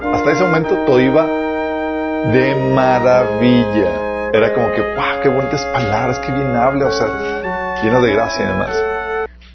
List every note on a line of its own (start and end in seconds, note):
0.00 0.62 D4
0.00 0.62 F4
0.00 3.06 A#4
0.00 0.62 F5
0.62 4.33 D#4
0.62 2.50 D#4
0.62 2.45 G5
2.45 3.10 G3
2.45 3.07 A#5
3.06 4.95 G#3
3.06 4.92 C5
3.06 4.34 G#5
4.34 6.80 G#4
4.34 4.95 D#5
4.95 6.81 C#4
4.95 9.26 C#5
4.95 6.80 F5
6.80 7.12 A3
6.80 7.42 C#4
6.80 7.42 F#5
7.13 7.43 G#3
7.42 8.04 F#3
7.42 8.05 F#4
7.42 8.04 A5
8.04 8.35 C#4
8.04 8.66 E4
8.04 8.67 G#5
8.36 8.67 B3
8.66 9.26 A3
8.66 9.26 A4
8.66 9.26 F#5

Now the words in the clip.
Hasta ese momento todo iba de maravilla. Era como que, ¡guau! ¡Qué bonitas palabras! ¡Qué bien habla! O sea, lleno de gracia además.